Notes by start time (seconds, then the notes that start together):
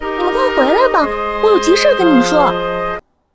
0.00 D#4 G4 A#4 D#5
1.01 G#3 G#4 C5
1.98 F3 F5
2.49 D#5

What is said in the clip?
你们快回来吧，我有急事跟你们说。”